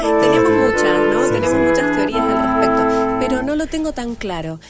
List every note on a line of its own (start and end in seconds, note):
0.00 0.71 A3
0.00 0.70 E4
0.00 1.42 A4
0.00 0.36 D5
0.36 0.71 C5
0.71 1.38 D3
0.71 1.41 F4
0.71 2.10 B4
1.38 2.08 E3
1.38 2.11 G#4
1.45 1.77 E4
1.77 2.09 D4
2.09 3.51 A2
2.09 3.49 C4
2.09 3.50 E4
2.09 3.50 A4